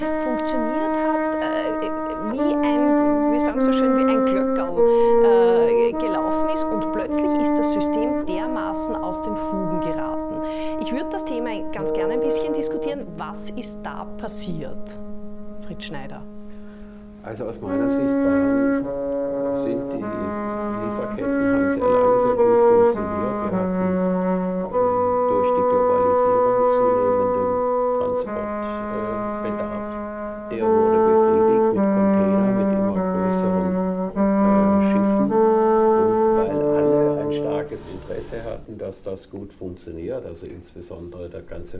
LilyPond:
\new Staff \with { instrumentName = "bassoon" } { \time 4/4 \tempo 4 = 51 dis'2 d'4 c'4 | ais4 dis'4 d'4 dis'4~ | dis'2 dis4 gis4~ | gis2. cis'4 |
cis4 gis4 cis'8 b8 ais8 gis8 | fis4 b2. | gis2 a4 g4 | fis4 g4 a4 d4 | }